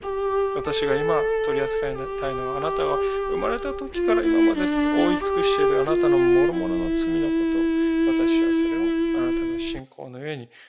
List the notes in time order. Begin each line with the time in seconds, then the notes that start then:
0.03 G4
0.65 A4
1.94 G4
3.94 F4
4.23 E4
4.55 D4
5.20 G4
5.87 F4
6.52 E4